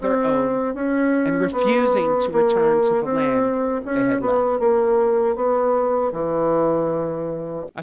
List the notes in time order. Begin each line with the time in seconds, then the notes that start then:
0.00 C4
0.74 C#4
1.52 B3
2.32 A#3
3.03 C4
3.85 C#4
4.20 B3
4.59 A#3
5.35 B3
6.12 E3